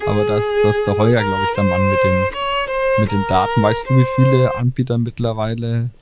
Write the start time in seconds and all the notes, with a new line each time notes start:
0.00 G#4
1.17 A#4
1.54 C5
2.33 C#5
2.67 C5
3.07 A#4
3.85 C5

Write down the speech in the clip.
Aber das, ist der Holger, glaube ich, der Mann mit den, mit den Daten. Weißt du, wie viele Anbieter mittlerweile